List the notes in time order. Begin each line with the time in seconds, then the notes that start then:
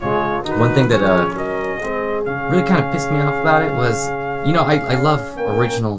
0.00 C#3 G#3 F4 C#5
0.43 D#3 D#4 F#4
0.49 B4
0.88 F3 C#4 G#4 C#5
1.33 F#3 A#4 D#5
1.77 G#3 C4 G#4
2.24 C#3 C#4 F5
4.92 C#4
5.36 A#3 A#4 G5